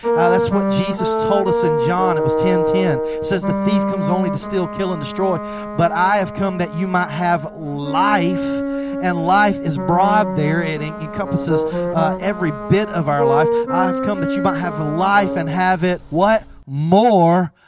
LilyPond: \new Staff \with { instrumentName = "bassoon" } { \time 4/4 \tempo 4 = 123 ais4 g4 a4 ais4 | dis2. g4~ | g4 gis2.~ | gis1 |
cis'1 | fis2 gis4 cis8 dis8 | f8 fis8 gis2 ais4 | c'4 cis'4 gis4 cis4 | }